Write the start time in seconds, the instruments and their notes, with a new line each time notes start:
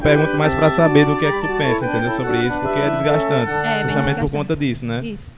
0.00 tuba E4, saxophone G4, oboe B4, clarinet G5
0.21 tuba D4
0.41 tuba C4, oboe E5, clarinet A5
0.80 tuba D4, saxophone F#4, oboe D5
1.20 tuba G3, saxophone G4, clarinet A#5
1.32 clarinet B5
1.41 saxophone F#4, clarinet A5
1.61 tuba A3, saxophone E4, oboe C#5
1.80 tuba B3, saxophone D4, oboe B4, clarinet G5
2.02 tuba C#4, saxophone E4, oboe A4
2.21 tuba D4, saxophone F#4, clarinet F#5
2.42 tuba B3, saxophone D4, oboe B4
2.63 tuba G3, clarinet E5
2.82 tuba E3
3.03 tuba A3, saxophone C#4, oboe A4
3.44 tuba D3, saxophone D4, clarinet F#5
3.83 saxophone C#4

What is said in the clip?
Pergunto mais pra saber do que é que tu pensa, entendeu? Sobre isso, porque é desgastante. É, justamente por desgastante. conta disso, né? isso.